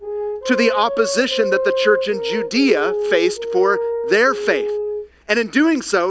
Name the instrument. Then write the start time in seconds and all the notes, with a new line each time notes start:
horn
0.00 G#4
0.41 C5
0.84 C#5
1.28 C5
2.09 A#4
2.53 G#4
3.35 A#4
4.23 G#4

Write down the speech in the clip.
to the opposition that the church in Judea faced for their faith. And in doing so,